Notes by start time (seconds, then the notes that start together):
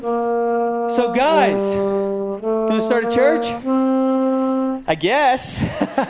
0.00 A#3
1.23 G3
2.39 A3
2.99 A#3
3.61 C4